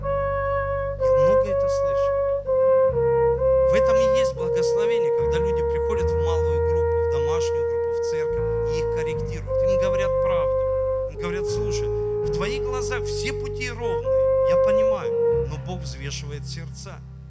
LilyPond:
\new Staff \with { instrumentName = "horn" } { \time 4/4 \tempo 4 = 124 cis''2 c''4 cis''4~ | cis''4 c''4 ais'4 c''4~ | c''4 ais'2.~ | ais'1~ |
ais'2.~ ais'8 c''8~ | c''2. gis'4~ | gis'1~ | gis'8 ais'8 c''2 ais'4 | }